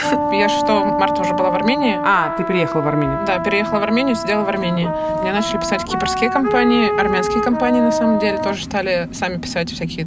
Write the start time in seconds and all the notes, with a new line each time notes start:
0.00 D4
2.14 E4
4.84 D#4
5.34 E4
5.90 F#4
6.43 G#4
7.50 D#4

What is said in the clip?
Я 6 марта уже была в Армении. А, ты переехала в Армению? Да, переехала в Армению, сидела в Армении. Мне начали писать кипрские компании, армянские компании, на самом деле, тоже стали сами писать всякие,